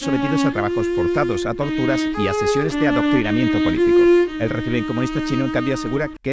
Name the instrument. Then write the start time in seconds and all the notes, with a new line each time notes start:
viola
0.01 C#4
0.53 F4
1.61 D#4
2.14 G#4
2.71 D4
3.23 D#4
3.76 F4
4.26 D#4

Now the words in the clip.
sometidos a trabajos forzados, a torturas y a sesiones de adoctrinamiento político. El régimen comunista chino, en cambio, asegura que